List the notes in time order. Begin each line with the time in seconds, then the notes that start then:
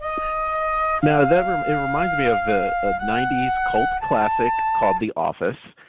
0.00 D#5
1.00 F5
2.99 F#5
4.00 A5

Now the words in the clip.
Now that rem- it reminds me of the a '90s cult classic called The Office.